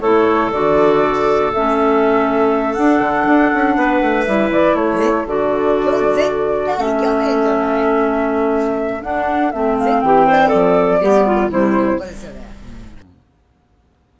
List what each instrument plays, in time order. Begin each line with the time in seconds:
0.00 bassoon A3, clarinet E4 A4, flute C#5
0.52 bassoon D3, clarinet F#4, flute D5
1.53 bassoon A3, clarinet C#4, flute E5
2.73 bassoon D4, clarinet D4, flute F#5
3.00 bassoon D3
3.26 bassoon D4
3.54 bassoon C#4
3.76 bassoon B3, clarinet B4
4.01 bassoon A3
4.24 bassoon G3, clarinet E4, flute E5
4.50 bassoon E3, flute D5
4.74 bassoon A3, clarinet A4, flute C#5
5.26 bassoon D3, clarinet F#4, flute D5
6.77 bassoon A3, clarinet C#4, flute E5
9.01 clarinet D4, bassoon D4, flute F#5
9.51 bassoon A3, clarinet C4, flute E5
9.78 flute F5
10.00 bassoon E3, clarinet G4, flute G5
10.26 clarinet C5
10.47 bassoon F3, clarinet A4, flute D5
11.00 bassoon G3, clarinet B3 G4
11.26 clarinet F4
11.49 bassoon C3, clarinet G3 E4, flute C5